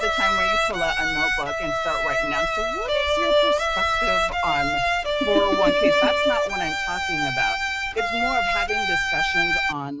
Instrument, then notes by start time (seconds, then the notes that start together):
violin
0.00 E5
0.73 F#5
1.46 E5
2.88 D5
3.58 E5
4.32 F5
5.04 D5
6.49 G5
7.97 F5
8.67 G5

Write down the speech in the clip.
the time where you pull out a notebook and start writing down. So, what is your perspective on 401ks? That's not what I'm talking about. It's more of having discussions on